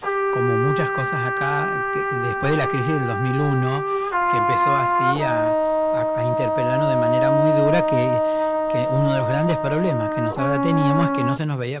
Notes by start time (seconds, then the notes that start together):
0.03 G4
4.11 F4
5.18 D#4
10.37 C#4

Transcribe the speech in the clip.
como muchas cosas acá, que después de la crisis del 2001, que empezó así a, a- interpelarnos de manera muy dura, que, que uno de los grandes problemas que nosotros teníamos es que no se nos veía